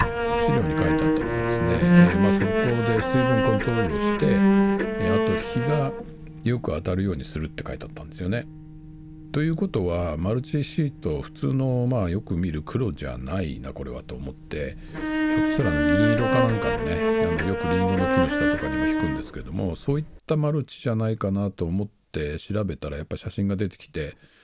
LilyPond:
\new Staff \with { instrumentName = "cello" } { \time 4/4 \tempo 4 = 100 ais4 dis4 ais,4 f8 g8 | a8 ais8 c'4 ais8 gis8 g4 | a4 ais4 dis2~ | dis1~ |
dis1~ | dis1~ | dis4 dis'4 d'4 c'8 ais8 | a4 ais4 c'8 d'8 dis'4 | }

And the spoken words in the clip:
資料に書いてあったのがですね、えーまあ、そこで水分コントロールをして、えーあと日がよく当たるようにするって書いてあったんですよね。ということはマルチシート普通のまあよく見る黒じゃないなこれはと思ってひょっとしたらあの銀色かなんかのねあのよくリンゴの木の下とかにも引くんですけれどもそういったマルチじゃないかなと思って調べたらやっぱ写真が出てきて